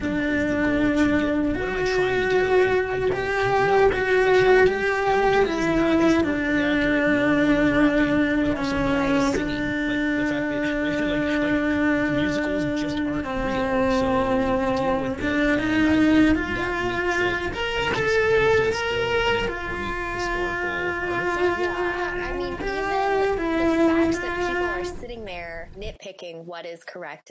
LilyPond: \new Staff \with { instrumentName = "cello" } { \time 4/4 \tempo 4 = 77 d'2 fis'2 | g'4 fis'4 g'4 e'4 | d'2. cis'4 | d'1~ |
d'4 c'2~ c'8 d'8 | dis'4 f'4. ais'8 a'4 | ais'4 f'2.~ | f'4 g'4 e'4 f'4 | }